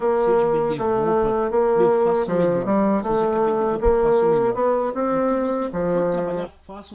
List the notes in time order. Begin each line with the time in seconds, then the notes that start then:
0.00 A#3
0.78 A3
1.50 A#3
2.27 F3
2.65 G3
3.02 A3
3.80 A#3
4.54 B3
4.94 C4
5.72 F3